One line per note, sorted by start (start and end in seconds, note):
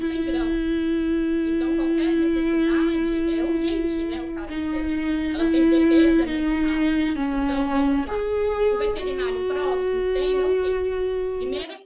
0.00 4.48 E4
4.49 5.39 D#4
5.39 6.26 E4
6.26 7.15 D#4
7.15 8.05 C#4
8.07 8.97 G#4
8.99 11.63 F#4